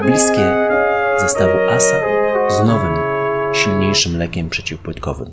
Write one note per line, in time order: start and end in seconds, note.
0.00 0.68 C4
0.00 1.33 G#4
0.00 1.02 D#5
0.00 0.35 G#5
0.36 0.69 F#5
0.69 1.36 C#4
0.69 1.34 F5
1.02 2.02 C#5
1.34 2.05 F#3
1.34 2.01 A#4
1.34 2.66 D#5
2.01 2.69 G#3
2.01 2.34 G#4
2.01 2.68 C5
2.34 2.67 F#4
2.66 4.02 C#3
2.66 4.02 E4
2.66 4.04 G#4
2.66 3.99 C#5